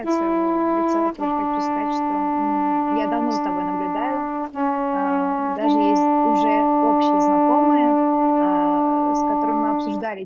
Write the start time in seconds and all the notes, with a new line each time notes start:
0.00 E4
1.15 D4
4.50 C#4
5.58 D4